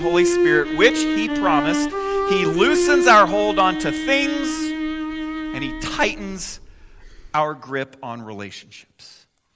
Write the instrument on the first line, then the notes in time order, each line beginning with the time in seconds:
viola
0.00 F4
0.64 D#4
1.27 D4
1.91 G4
2.55 F4
3.15 D#4